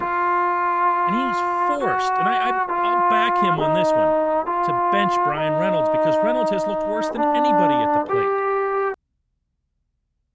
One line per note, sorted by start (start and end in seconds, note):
0.00 1.79 F4
1.80 2.68 F#4
2.68 3.58 F4
3.59 4.46 D#4
4.46 5.35 F4
5.35 7.14 D#4
7.16 8.06 D4
8.08 8.94 G4